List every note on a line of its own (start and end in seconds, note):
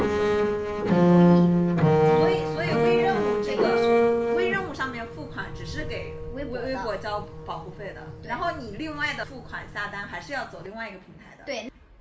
0.00 0.89 G#3
0.89 1.80 F3
1.81 2.70 D#3
2.70 3.13 A#3
3.13 3.59 G#3
3.63 4.52 A#3
4.52 10.65 D#3